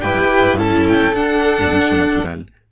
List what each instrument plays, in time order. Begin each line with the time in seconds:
0.00 cello E4, viola G4, violin B4 G5
0.57 cello C#4, viola E4, violin A4 A5
0.87 violin G5
1.14 viola D4, cello D4, violin F#5